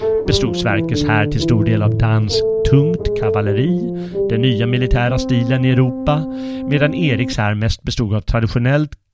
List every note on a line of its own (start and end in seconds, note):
0.00 0.22 A3
0.25 0.45 G3
0.45 0.68 F3
0.68 0.91 E3
0.91 1.37 D3
1.39 1.82 E3
1.82 2.28 A2
2.29 2.98 A3
2.99 3.20 G#3
3.20 3.42 A3
3.44 3.64 G3
3.64 4.10 F3
4.13 5.04 G3
5.06 7.33 C4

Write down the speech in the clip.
Bestod Sverkes här till stor del av dansk tungt kavalleri, den nya militära stilen i Europa, medan Eriks här mest bestod av traditionellt